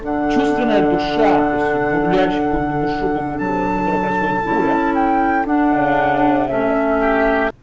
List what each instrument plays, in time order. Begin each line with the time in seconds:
0.00 bassoon D3, clarinet D4, oboe A4, flute F#5
3.38 bassoon F#3, flute A5
4.43 bassoon C#4, clarinet E4
4.94 flute G5
5.45 bassoon D4, clarinet D4, flute F#5
6.47 bassoon A3, clarinet C#4, flute E5
7.00 oboe G4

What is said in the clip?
Чувственная душа, то есть и бурлящая, бу- бу- бушу, бу- бу- в которой происходит буря, э,